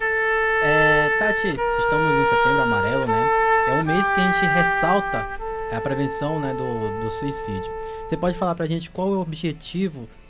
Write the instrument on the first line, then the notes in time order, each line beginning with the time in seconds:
oboe
0.00 A4
1.57 A#4
3.07 A4
3.85 G4
5.38 A4